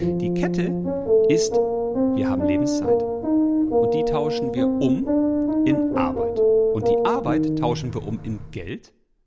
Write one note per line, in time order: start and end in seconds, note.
0.00 0.84 F3
0.84 1.06 C#4
1.06 1.50 A3
1.51 1.94 A#3
1.94 2.38 C4
2.39 2.83 D4
2.84 3.22 A#3
3.22 3.66 D#4
3.70 4.56 A#3
4.56 5.00 C4
5.06 5.47 D4
5.47 5.69 D#4
5.69 5.91 D4
5.93 6.15 C4
6.15 6.35 A#3
6.35 6.79 A3
6.82 7.24 A#3
7.24 7.68 D#3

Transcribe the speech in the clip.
die Kette ist, wir haben Lebenszeit und die tauschen wir um in Arbeit. Und die Arbeit tauschen wir um in Geld.